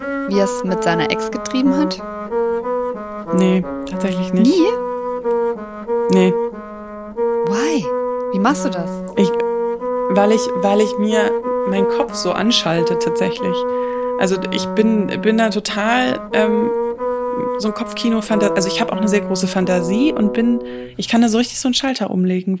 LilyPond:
\new Staff \with { instrumentName = "bassoon" } { \time 4/4 \tempo 4 = 92 cis'8 b8 a4 gis8 fis8 gis8 ais8 | b8 gis8 e8 cis8 fis4 b4 | ais8 gis8 ais4 gis4 ais4 | b4 fis4 ais4 b4~ |
b4 ais8 b8 ais8 gis4 ais8~ | ais8 b4. fis2 | gis4 ais4 b4 gis4 | e4 fis4 b,2 | }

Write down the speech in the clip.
wie er es mit seiner Ex getrieben hat? Nee, tatsächlich nicht. Nie? Nee. Why? Wie machst du das? Ich, weil ich, weil ich mir meinen Kopf so anschalte tatsächlich. Also ich bin, bin da total ähm, so ein Kopfkino, also ich habe auch eine sehr große Fantasie und bin, ich kann da so richtig so einen Schalter umlegen.